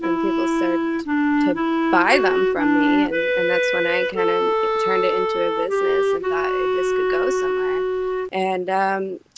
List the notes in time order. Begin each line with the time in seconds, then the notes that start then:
0.00 E4
1.05 D4
1.54 E4
2.07 F#4
2.56 D4
3.10 B4
4.14 A4
5.68 G4
6.21 F#4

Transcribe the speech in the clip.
And people started to buy them from me. And, and that's when I kind of turned it into a business and thought this could go somewhere. And um,